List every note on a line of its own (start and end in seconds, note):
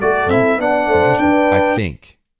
0.00 0.27 A3
0.00 0.30 F#4
0.00 0.60 A4
0.00 0.30 D5
0.27 0.57 C4
0.27 0.59 E4
0.27 0.60 E5
0.57 0.87 B3
0.57 1.78 D4
0.57 0.89 D5
0.57 1.18 F#5
0.87 1.17 A3
0.87 1.19 C5
1.18 1.78 D4
1.18 1.78 B4
1.18 1.78 G5